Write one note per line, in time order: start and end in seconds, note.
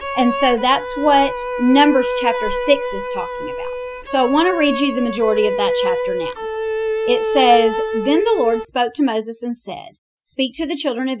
0.00 0.57 C#5
0.57 4.03 B4
4.05 5.19 C#5
5.19 6.35 B4
6.35 8.65 A4